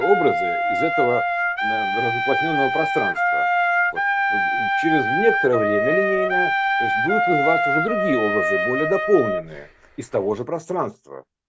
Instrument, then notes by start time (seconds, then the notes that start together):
trumpet
0.00 F5
1.56 G5
3.15 F5
3.95 G5
5.52 D#5
6.29 G5
7.08 F5
7.87 D#5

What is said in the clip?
образы из этого разуплотненного пространства. Вот. Через некоторое время линейное, то есть будут вызываться уже другие образы, более дополненные из того же пространства.